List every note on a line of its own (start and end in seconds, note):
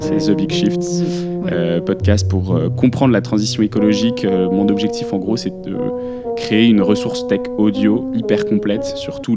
0.00 0.49 D#3
0.50 1.50 F3
1.51 1.99 F#3
1.99 2.49 F#2
2.49 3.74 B2
3.75 4.25 B3
4.25 5.24 A#3
5.24 5.74 F#3
5.74 6.24 B3
6.24 6.74 A#3
6.75 7.73 B3
7.73 8.21 C4
8.21 8.71 G#3
8.75 9.24 C#4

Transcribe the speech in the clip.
c'est The Big Shift, euh, podcast pour comprendre la transition écologique. mon objectif en gros c'est de créer une ressource tech audio hyper complète sur tous